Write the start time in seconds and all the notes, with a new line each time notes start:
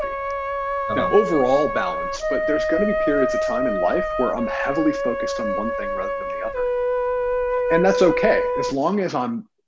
0.00 C#5
2.19 D#5
4.35 C#5
6.54 B4